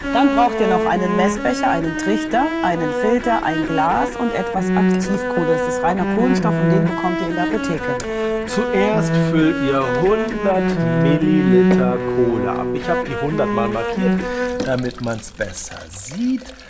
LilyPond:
\new Staff \with { instrumentName = "cello" } { \time 4/4 \tempo 4 = 131 cis'4 a4 gis4 cis'4 | dis'4 e'4 b4 e'8 dis'8 | cis'8 b8 ais4 fis4 b4~ | b4 g8 fis8 e4 e'4 |
dis'8 cis'8 b8 a4 b4 e8~ | e8 cis'4 b8 a8 gis8 fis8 e8~ | e8 fis4. b,2 | b8 ais8 gis4 ais8 fis8 b4 | }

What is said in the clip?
Dann braucht ihr noch einen Messbecher, einen Trichter, einen Filter, ein Glas und etwas Aktivkohle. Das ist reiner Kohlenstoff und den bekommt ihr in der Apotheke. Zuerst füllt ihr 100 Milliliter Cola ab. Ich habe die 100 mal markiert, damit man es besser sieht.